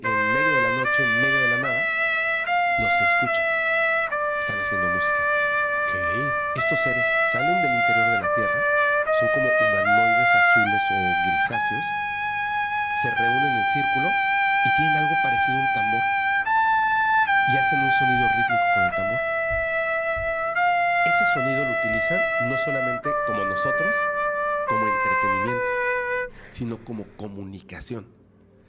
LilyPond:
\new Staff \with { instrumentName = "trumpet" } { \time 4/4 \tempo 4 = 73 c''4 d''4 e''4 f''4 | e''4 d''2. | e''4 f''4 d''4 dis''4 | f''4 g''4 gis''2 |
g''1 | a''4 g''4. f''8 e''4~ | e''4 f''4 e''2 | d''2 c''4 b'4 | }